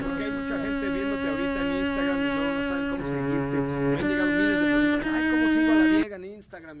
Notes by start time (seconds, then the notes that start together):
0.00 C#4
2.99 C#3
4.01 D4
5.02 D#4